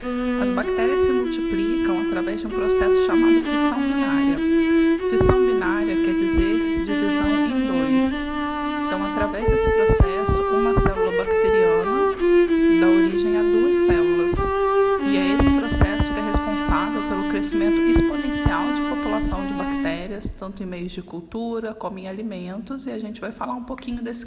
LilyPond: \new Staff \with { instrumentName = "viola" } { \time 4/4 \tempo 4 = 96 b4 fis'4 e'2 | fis'4 e'8 d'8 cis'4 e'4 | fis'4 e'2 d'4 | c'4 d'2 a'4 |
g'4. a'16 ais'16 a'4 g'8 f'8 | e'4 f'2 g'4 | cis'4 d'2. | e'4 d'2 cis'4 | }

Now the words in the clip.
As bactérias se multiplicam através de um processo chamado fissão binária. Fissão binária quer dizer divisão em dois. Então, através desse processo, uma célula bacteriana dá origem a duas células. E é esse processo que é responsável pelo crescimento exponencial de população de bactérias, tanto em meios de cultura como em alimentos, e a gente vai falar um pouquinho desse